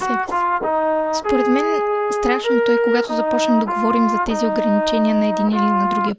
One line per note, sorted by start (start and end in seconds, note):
0.00 0.28 F#4
0.31 0.61 F4
0.63 1.24 D#4
1.24 2.43 G#4
2.43 3.04 A#4
3.08 3.66 D#4
3.66 4.27 F4
4.29 5.51 D#4
5.52 6.12 F4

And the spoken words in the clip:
себе си. Според мен страшното е, когато започнем да говорим за тези ограничения на един или на другия